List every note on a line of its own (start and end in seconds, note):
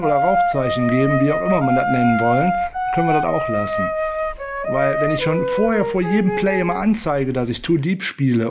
0.00 0.53 F5
0.53 1.60 D#5
1.60 2.69 F5
2.72 3.25 F#5
3.25 4.34 D#5
4.37 4.64 C#5
4.64 5.18 D#5
5.19 5.71 B4
5.71 5.98 A#4
6.01 6.83 G#4